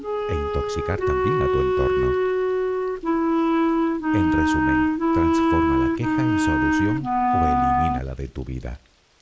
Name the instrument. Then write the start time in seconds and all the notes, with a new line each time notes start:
clarinet
0.00 G#4
0.98 F#4
3.03 E4
4.00 D#4
4.97 E4
5.99 D#4
7.00 B3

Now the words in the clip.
e intoxicar también a tu entorno. En resumen, transforma la queja en solución o elimínala de tu vida.